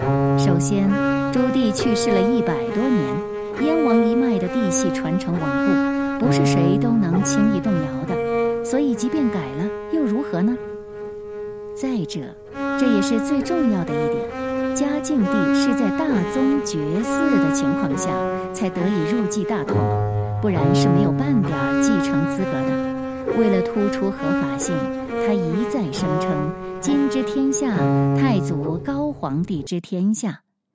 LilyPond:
\new Staff \with { instrumentName = "double bass" } { \time 4/4 \tempo 4 = 67 cis4 cis'8 c'8 ais4 gis4 | ais4 c'4 cis'4 cis4 | cis'8 c'8 ais4 gis2~ | gis2 cis'4 c'8 ais8 |
c'4 cis'4 gis4 cis'4 | fis4 gis4 gis,4 cis4 | cis'4 c'4 ais8 c'8 cis'8 c'8 | ais8 gis8 fis4 gis4 cis4 | }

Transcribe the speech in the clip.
首先，朱棣去世了一百多年，燕王一脉的帝系传承稳固，不是谁都能轻易动摇的。所以即便改了又如何呢？再者，这也是最重要的一点：嘉靖帝是在大宗绝嗣的情况下才得以入继大统，不然是没有半点继承资格的。为了突出合法性，他一再声称“今之天下，太祖高皇帝之天下”。